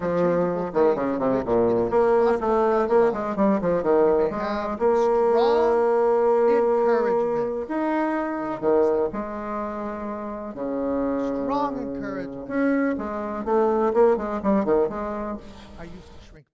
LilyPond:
\new Staff \with { instrumentName = "bassoon" } { \time 4/4 \tempo 4 = 125 f4. dis8 cis8 c8 ais,4 | ais4 a4 ais8 gis8 g8 f8 | dis4 gis4 ais2~ | ais1 |
dis'2 dis4 gis4~ | gis2 cis2~ | cis2 cis'4 gis4 | a4 ais8 gis8 g8 dis8 gis4 | }